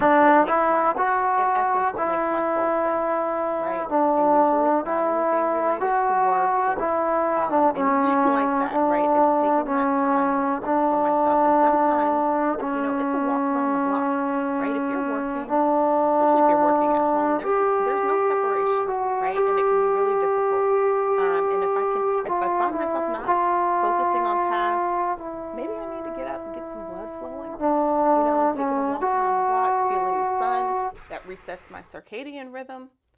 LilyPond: \new Staff \with { instrumentName = "trombone" } { \time 4/4 \tempo 4 = 62 d'8 e'8 fis'4 e'2 | d'4 e'4 fis'4 e'8. d'16 | cis'4 d'4 cis'4 d'4~ | d'4 cis'2. |
d'2 g'4. fis'8 | g'2. f'8 e'8 | f'2 e'2~ | e'8 d'4 cis'8 fis'2 | }